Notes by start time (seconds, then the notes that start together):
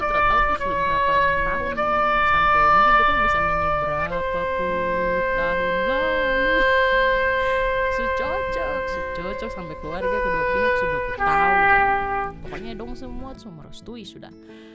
0.00 D5
0.58 C#5
1.76 D5
4.10 C5
10.00 B4
11.18 G4